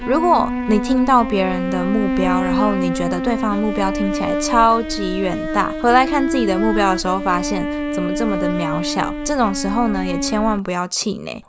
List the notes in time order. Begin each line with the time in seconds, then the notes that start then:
0.00 B3
1.16 C4
3.51 D4
4.68 D#4
5.88 E4
7.03 D4
9.39 C#4